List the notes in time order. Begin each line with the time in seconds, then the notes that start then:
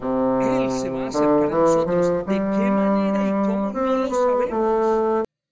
0.00 C3
1.12 D3
1.50 E3
1.85 F3
2.26 G3
3.73 C4
4.09 B3
4.50 A3